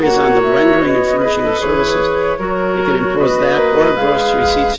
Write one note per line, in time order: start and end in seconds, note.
0.00 0.80 A#3
0.00 1.21 F#4
0.00 1.20 C#5
0.00 0.39 F#5
0.42 0.82 E5
0.80 1.59 B3
0.80 1.60 D#5
1.20 1.41 G#4
1.20 2.38 B4
1.43 1.59 A4
1.59 2.38 E3
1.59 2.38 G#4
1.59 3.18 C#5
2.38 3.17 F#3
2.38 3.96 F#4
2.38 3.17 A#4
3.17 3.55 B3
3.17 4.76 B4
3.17 3.97 D#5
3.55 3.94 A#3
3.96 4.75 G#3
3.96 4.75 G#4
3.96 4.75 F5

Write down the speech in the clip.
is on the rendering and furnishing of services. They could impose that or a gross receipts